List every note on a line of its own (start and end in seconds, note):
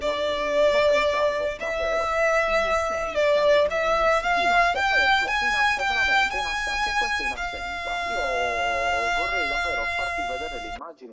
0.01 1.59 D5
1.60 3.15 E5
3.15 3.67 D5
3.70 4.22 E5
4.22 4.75 F5
4.75 5.27 G5
5.27 5.79 G#5
5.79 6.30 G5
6.30 7.35 G#5
7.36 10.78 F5